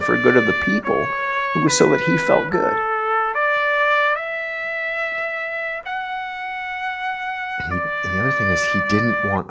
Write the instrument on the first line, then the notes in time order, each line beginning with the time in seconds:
trumpet
0.00 D5
0.83 C#5
1.67 B4
2.52 A4
3.34 D5
4.15 E5
5.85 F#5
7.70 D5